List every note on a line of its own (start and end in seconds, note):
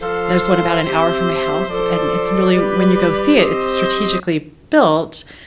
0.00 0.83 F3
0.00 0.85 A4
0.00 2.52 C5
0.00 0.85 F5
0.83 1.66 C4
0.83 1.69 G4
0.83 1.68 E5
1.66 2.51 F3
1.66 2.54 A4
1.66 3.37 D5
2.52 3.37 G3
2.52 4.20 G4
2.52 3.36 B4
3.36 4.20 C4
3.36 4.20 C5
3.36 4.20 D#5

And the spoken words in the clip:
there's one about an hour from my house. And it's really, when you go see it, it's strategically built.